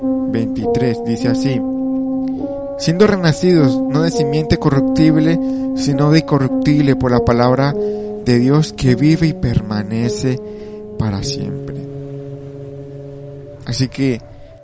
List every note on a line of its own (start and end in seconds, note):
0.00 0.59 C4
0.61 1.19 A#3
1.19 2.37 C4
2.39 3.55 C#4
3.55 4.11 C4
4.11 4.70 A#3
4.71 5.88 C4
5.91 6.48 C#4
6.48 7.06 C4
7.11 7.70 A#3
7.70 8.84 G#3
8.84 10.01 F#3
10.01 11.18 G#3
11.18 13.53 C#3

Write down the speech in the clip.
23 dice así, siendo renacidos no de simiente corruptible, sino de incorruptible por la palabra de Dios que vive y permanece para siempre. Así que